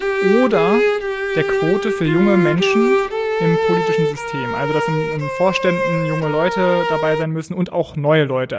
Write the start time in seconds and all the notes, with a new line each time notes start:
0.00 G4
0.52 G#4
1.00 G4
2.05 F4
2.58 G4
3.10 A4
4.15 A#4
5.19 C5
6.21 A#4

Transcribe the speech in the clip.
Oder der Quote für junge Menschen im politischen System. Also dass in, in Vorständen junge Leute dabei sein müssen und auch neue Leute.